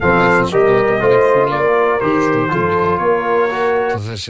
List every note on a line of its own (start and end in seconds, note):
0.00 0.51 F3
0.00 0.51 C4
0.00 0.49 A4
0.00 0.47 F5
0.50 1.00 G3
0.50 1.00 G4
0.50 1.00 A#4
0.50 1.50 D#5
1.00 1.50 A3
1.00 2.00 F4
1.00 1.47 C5
1.47 2.01 A#3
1.47 2.47 A#4
1.47 2.00 D5
2.00 2.50 D#3
2.00 2.49 G4
2.00 2.98 C5
2.49 2.99 F3
2.49 3.49 F4
2.49 3.00 A4
2.98 3.98 A#3
2.98 3.98 A#4
2.98 3.98 C#5
3.50 3.98 F#4